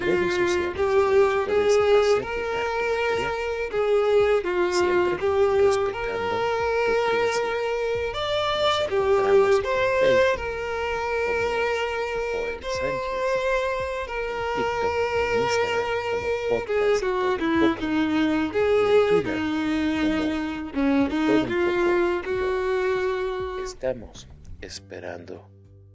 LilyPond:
\new Staff \with { instrumentName = "violin" } { \time 4/4 \tempo 4 = 81 f'4 g'4 gis'4 ais'4~ | ais'4 gis'4 f'4 g'4 | ais'2. d''4 | g'4 c''4 ais'2~ |
ais'4 c''2 ais'4~ | ais'2~ ais'8 gis'8 fis'8 e'8 | dis'4 gis'4 dis'2 | cis'8 dis'8 f'4 fis'2 | }